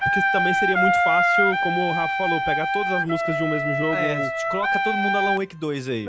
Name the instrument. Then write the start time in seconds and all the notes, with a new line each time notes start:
trumpet
0.00 G5
0.74 F5
1.51 G5
3.08 E5
4.62 G5